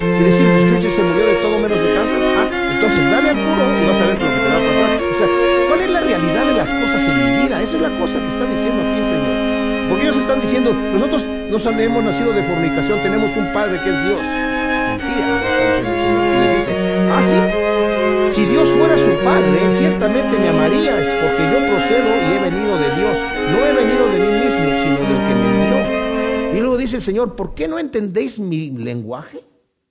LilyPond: <<
  \new Staff \with { instrumentName = "violin" } { \time 4/4 \tempo 4 = 72 c''4 cis''4 dis''4 f''4 | dis''4 f''8 dis''8 cis''4 dis''4 | f''4 dis''2.~ | dis''2 f''2~ |
f''8 fis''8 gis''4 fis''4 f''4 | dis''2 cis''2 | dis''4 f''2 fis''4~ | fis''4 f''4 dis''2 | }
  \new Staff \with { instrumentName = "violin" } { \time 4/4 a'4 ais'4 gis'8 fis'8 f'4 | ais'4 c''4 ais'4 gis'4~ | gis'1~ | gis'1~ |
gis'2 ais'8 c''8 cis''4~ | cis''8 c''16 ais'16 c''4 gis'4 ais'4 | gis'2. ais'4 | gis'2 ais'4 c''4 | }
  \new Staff \with { instrumentName = "viola" } { \time 4/4 f'2 dis'4 cis'4~ | cis'4 c'4 f'4 dis'4 | cis'4 c'2.~ | c'2 cis'2~ |
cis'4 dis'4 cis'8 dis'8 f'4 | ais'4 gis'8 fis'8 f'4 fis'4 | c'4 cis'2. | dis'4 cis'2 c'4 | }
  \new Staff \with { instrumentName = "cello" } { \time 4/4 f4 ais4 c'4 cis'4 | g4 a4 ais4 c'4 | cis'4 gis2.~ | gis2 cis2 |
cis'4 c'4 ais4 gis4 | fis4 gis4 cis4 fis4 | gis4 cis'4 c'4 ais4 | c'4 cis'4 g4 a4 | }
>>